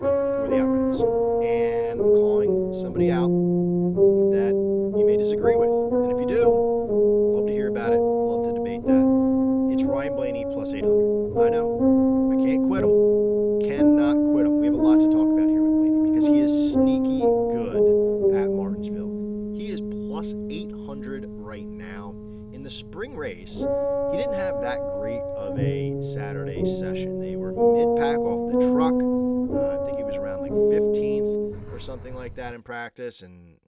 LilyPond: \new Staff \with { instrumentName = "tuba" } { \time 4/4 \tempo 4 = 61 cis'8 c'8 ais4 gis8 fis8 f4 | g4 gis8 ais8 b8 ais8 gis4 | ais4 c'4 cis'4 gis8 ais8 | c'4 gis4 d'4 dis'4~ |
dis'8 d'8 c'8 ais8 gis8 g8 gis4~ | gis1 | cis'2 cis4 fis4 | ais4 b4 cis'4 gis4 | }